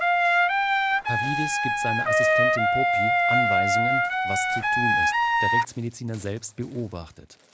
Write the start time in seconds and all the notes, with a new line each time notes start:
0.00 F5
0.49 G5
1.04 G#5
2.05 D#5
2.57 F5
4.09 F#5
4.62 G#5
5.12 A#5